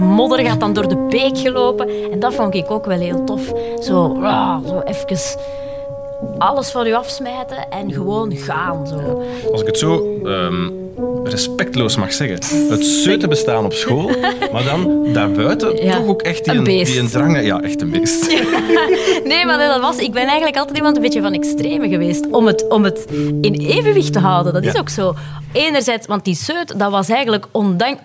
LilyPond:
\new Staff \with { instrumentName = "tuba" } { \time 4/4 \tempo 4 = 78 dis'4 c'4 gis4 cis'4 | c'8 ais8 c'4 cis'2~ | cis'2~ cis'16 cis4 cis'8 b16~ | b16 a8 gis8 fis4 b4 cis'8.~ |
cis'16 d'4 a4 b8 cis'8 d'8.~ | d'16 a2 d'4 e'8.~ | e'16 a4 b4 cis'8. d'4~ | d'4 a4 d2 | }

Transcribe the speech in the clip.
modder, gaat dan door de beek gelopen. En dat vond ik ook wel heel tof. Zo, ah, zo even alles van je afsmijten en gewoon gaan. Zo. Als ik het zo um, respectloos mag zeggen. Het zeuten bestaan op school, maar dan daarbuiten ja. toch ook echt die een, die een drang... Ja, echt een beest. Ja. Nee, maar dat was... Ik ben eigenlijk altijd iemand een beetje van extreme geweest om het, om het in evenwicht te houden. Dat is ook zo. Enerzijds, want die zeut, dat was eigenlijk ondank...